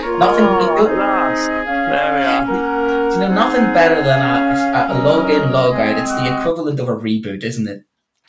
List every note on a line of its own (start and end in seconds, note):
0.00 0.84 A#3
0.00 0.82 F4
0.00 0.81 A#4
0.00 0.83 C#5
0.82 1.66 C4
0.82 1.63 D#4
0.82 2.46 G#4
0.82 1.65 D#5
1.65 2.45 C#4
1.65 3.27 C#4
1.65 2.46 F5
2.45 3.26 A#3
2.45 3.27 A#4
2.45 4.07 F#5
3.27 4.07 C4
3.27 4.08 D#4
3.27 4.88 G#4
4.07 4.88 C#4
4.07 5.70 C#4
4.07 4.89 F5
4.88 5.69 F#3
4.88 5.69 A#4
4.88 6.51 D#5
5.70 6.51 G#3
5.70 6.51 C4
5.70 6.08 G#4
6.08 6.49 F#4